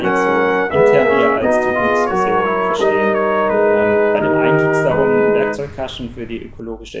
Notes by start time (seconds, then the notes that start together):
0.00 F#3 C#4 A#4 F#5
0.70 G#3 B3 G#4 E5
1.02 A#3 C#4
1.41 B3 D#4 F#4 D#5
1.74 F4 G#4
2.06 F#3 F#4 A#4 C#5
2.44 E4
2.79 G3 D#4 D#5
3.14 C#5
3.49 G#3 B4
3.86 G#4
4.17 D#3 G4 A#4
4.88 G#3 G#4 B4